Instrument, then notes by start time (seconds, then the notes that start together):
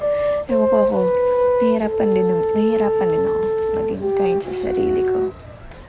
horn
0.00 D5
0.48 C5
0.92 B4
1.81 A4
3.99 G4
4.45 F#4